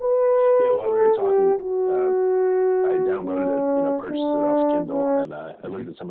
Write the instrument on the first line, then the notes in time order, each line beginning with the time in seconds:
horn
0.00 B4
0.82 A4
1.18 G4
1.58 F#4
3.22 C#4
4.08 D4
4.86 C#4